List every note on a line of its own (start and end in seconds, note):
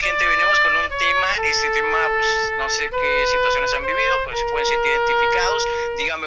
0.01 0.90 D5
0.90 1.35 C#5
1.36 2.92 A4
2.92 3.81 B4
3.81 4.27 C5
4.31 6.09 A#4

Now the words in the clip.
gente, venimos con un tema, este tema pues no sé qué situaciones han vivido, pero se pueden sentir identificados, dígame